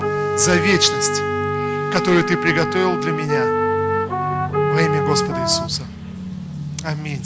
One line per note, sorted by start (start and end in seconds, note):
0.00 3.28 G#4
3.28 4.08 A4
4.09 4.49 F#4
4.53 5.30 G#4
5.30 5.70 E4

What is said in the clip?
за вечность, которую Ты приготовил для меня во имя Господа Иисуса. Аминь.